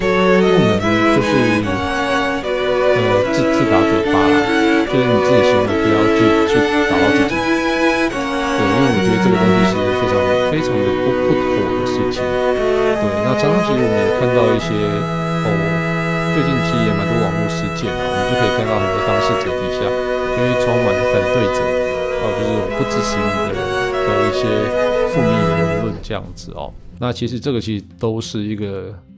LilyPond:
<<
  \new Staff \with { instrumentName = "violin" } { \time 4/4 \tempo 4 = 74 cis''8 dis''8 e''8 gis''8 fis''4 d''4 | e''4 fis''4 d''4 e''4 | fis''4 gis''4 fis''4. e''8 | dis''4 b'2 dis''4~ |
dis''2 e''2~ | e''2 fis''4 e''4 | dis''1 | e''4 fis''8 e''8 dis''4 e''4 | }
  \new Staff \with { instrumentName = "violin" } { \time 4/4 a'4 b'4 cis''4 b'4~ | b'8 a'4. b'4 a'4~ | a'4 b'4 cis''4 ais'4 | b'4 fis'2 b'4~ |
b'1~ | b'2 dis''4 cis''4 | b'1~ | b'4 cis''4. b'4. | }
  \new Staff \with { instrumentName = "viola" } { \time 4/4 fis'4 e'8 dis'8 cis'4 fis'4 | e'4 d'8 e'8 fis'4 e'4 | d'8 cis'8 e'4 cis'4 fis'4~ | fis'4 dis'2 fis'4 |
gis'4 a'8 fis'8 gis'2~ | gis'2 fis'2~ | fis'1 | gis'4 fis'4. gis'16 a'16 gis'4 | }
  \new Staff \with { instrumentName = "cello" } { \time 4/4 fis4 gis4 ais4 b4 | cis'4 d'8 cis'8 b4 cis'4 | d'4 e'4 ais4 fis4 | b4 b,2 b8 a8 |
gis4 b4 e2~ | e2 b4 ais4 | b2. ais4 | gis4 ais4 b4 e4 | }
>>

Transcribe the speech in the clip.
不能就是呃自自打嘴巴啦，就是你自己行为不要去去打到自己，对，因为我觉得这个东西是非常非常的不不妥的事情。对，那常常其实我们也看到一些哦，最近其实也蛮多网络事件啊，我们就可以看到很多当事者底下就会充满反对者哦，就是我不支持你的人的一些负面言论这样子哦。那其实这个其实都是一个